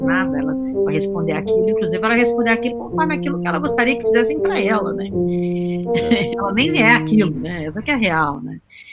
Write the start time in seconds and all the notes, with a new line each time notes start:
0.00 C4
0.73 G3
1.45 A3
2.17 A#3
2.91 F3
3.65 A#3
4.02 A3
4.38 G3
5.13 F3
5.85 A#3
6.60 D#3